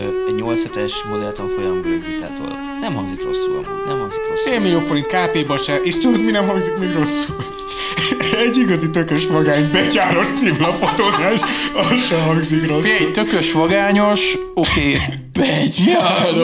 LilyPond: \new Staff \with { instrumentName = "viola" } { \time 4/4 \tempo 4 = 132 fis'4 e'8 fis'8 gis'4 fis'4 | e'8 dis'8 cis'2 fis'4 | g'4 a'4 d'4 a'4 | g'8 fis'8 e'4 a'4 d'4 |
g'1 | fis'4 d'4 cis'4 d'4~ | d'2.~ d'8 e'8 | fis'4 e'4. fis'16 g'16 fis'4 | }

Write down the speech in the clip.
egy 8 hetes modelltanfolyam Görögzitától nem hangzik rosszul amúgy, nem hangzik rosszul. Fél millió forint KP-ba se, és tudod, mi nem hangzik még rosszul? Egy igazi tökös magány betyáros címlafotózás, az sem hangzik rosszul. Figyelj, tökös, vagányos, oké. Okay. Betyáros.